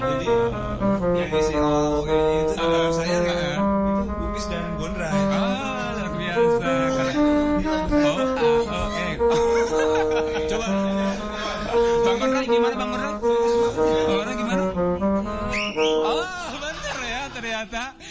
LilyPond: \new Staff \with { instrumentName = "bassoon" } { \time 4/4 \tempo 4 = 118 c'8 ais8 gis8 g8 f8 dis8 d4 | dis4 e4 f4 g4 | gis2 g4 gis4~ | gis8 ais8 c'4 d'4 dis'8 d'8 |
c'8 ais8 gis4 ais4 dis4~ | dis4 g4 gis4 ais4 | c'8 ais8 gis4 ais4 dis4 | gis8 fis8 f8 g8 gis4 dis4 | }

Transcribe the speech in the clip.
Jadi yang ngisi O A O E nya itu di Ah, lagu sayang ya. Ah, ah. Itu Gupis dan Gondrai. Ah luar biasa. Karena Oh A O E. Coba Bang Gondrai gimana Bang Gondrai? Oh, Gondrai gimana? Oh, bener ya ternyata.